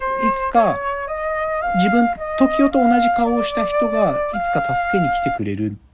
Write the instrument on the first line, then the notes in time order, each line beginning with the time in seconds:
flute
0.00 C5
0.55 C#5
1.07 D#5
1.61 F5
2.16 D#5
2.71 F5
3.25 D5
4.32 F5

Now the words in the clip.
いつか、自分、時代と同じ顔をした人が、いつか助けに来てくれるっ